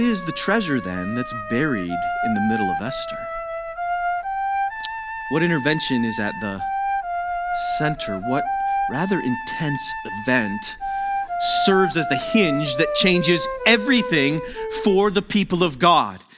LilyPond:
\new Staff \with { instrumentName = "flute" } { \time 4/4 \tempo 4 = 128 cis''2 dis''2 | f''4 g''4 e''2 | f''4 g''4 a''2~ | a''2 g''4 f''4~ |
f''4 e''8 f''8 g''4 a''4~ | a''2. g''4 | f''4 g''8 f''8 e''4 d''4 | c''4 b'2 a'4 | }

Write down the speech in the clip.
is the treasure then that's buried in the middle of Esther? What intervention is at the center? What rather intense event serves as the hinge that changes everything for the people of God